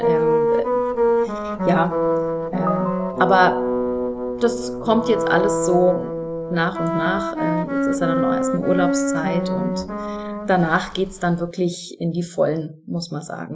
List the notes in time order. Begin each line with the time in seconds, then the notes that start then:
0.00 A#3
0.62 B3
0.95 A#3
1.26 G#3
1.57 F#3
1.88 E3
2.51 F#3
3.13 B2
4.83 E3
6.73 E4
7.34 D#4
7.66 C#4
7.99 C4
8.60 C#4
9.22 F#3
9.87 G#3